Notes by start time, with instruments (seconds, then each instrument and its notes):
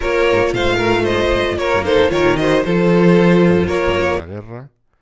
0.00 cello A#3, viola F4, violin A#4 C#5
0.53 cello A3, violin C5 F5
0.76 violin A#4
1.03 violin C5 D#5
1.57 cello A#3, violin A#4 C#5
1.84 viola D#4, violin A4 C5
2.09 cello D#3, viola F4, violin A#4 C#5
2.36 viola F#4, violin C5 D#5
2.63 cello F3, viola F4, violin A4 C5
3.66 cello A#3, violin A#4 C#5